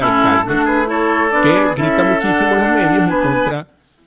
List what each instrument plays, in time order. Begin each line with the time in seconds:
0.00 bassoon A2, clarinet C#4, oboe E4, flute A4
0.43 bassoon A3, clarinet D4, oboe F#4
0.64 oboe G#4, flute B4
0.85 clarinet E4, oboe A4, flute C#5
1.30 bassoon B3, clarinet D4, flute D5
1.54 oboe G#4
1.75 bassoon C#4, clarinet E4, oboe A4, flute E5
2.20 bassoon D4, clarinet D4, flute F#5
3.08 bassoon B3, oboe B4, flute G#5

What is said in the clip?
alcalde, que grita muchísimo los medios en contra